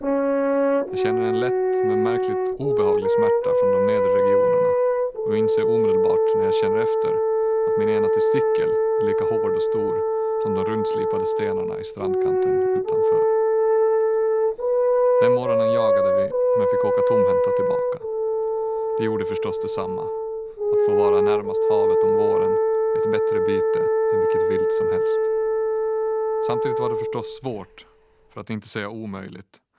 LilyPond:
\new Staff \with { instrumentName = "horn" } { \time 4/4 \tempo 4 = 70 cis'4 fis'2 gis'8 ais'8 | b'2 a'2~ | a'1~ | a'2 fis'4 a'4~ |
a'4 b'4 cis''4 b'4~ | b'4 a'2. | gis'4 a'2.~ | a'1 | }